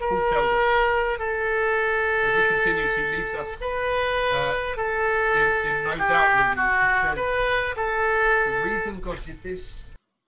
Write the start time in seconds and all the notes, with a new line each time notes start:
0.00 A#4
1.19 A4
3.60 B4
4.76 A4
5.98 G4
6.56 F#4
7.16 B4
7.76 A4